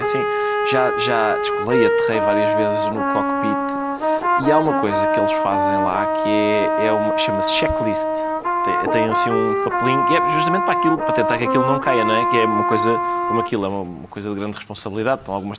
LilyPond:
\new Staff \with { instrumentName = "trombone" } { \time 4/4 \tempo 4 = 142 gis'1 | ais'4 dis'2 cis'4~ | cis'4. dis'8 f'8 dis'8 cis'8 dis'8~ | dis'4 d'4 dis'2~ |
dis'1 | f'4 dis'8 f'8 g'4 f'4~ | f'2 dis'4 c'4 | f'1 | }